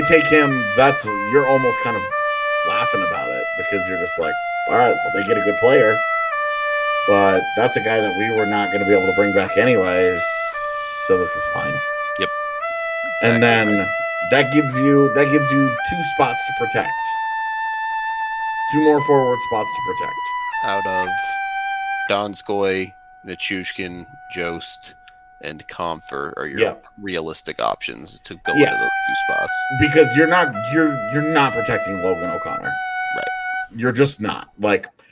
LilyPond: \new Staff \with { instrumentName = "trumpet" } { \time 4/4 \tempo 4 = 57 e''8 d''8 c''4 d''4 e''4 | f''4 e''4 d''4 g''4 | f''4 e''4 d''2 | e''2 d''4 g''4 |
a''2 b''4. a''8 | g''4 fis''2.~ | fis''2. g''4 | fis''4 e''2 fis''4 | }